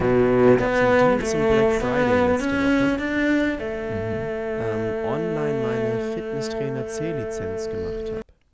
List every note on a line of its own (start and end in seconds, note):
0.00 0.58 B2
0.59 1.19 B3
1.21 1.80 A3
1.80 2.40 B3
2.40 2.98 C#4
2.98 3.58 D4
3.58 8.22 A3